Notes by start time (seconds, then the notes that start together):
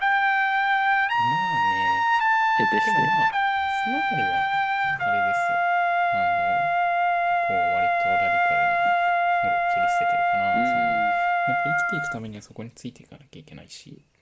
0.00 G5
1.09 A#5
2.20 A5
3.32 G5
4.99 F5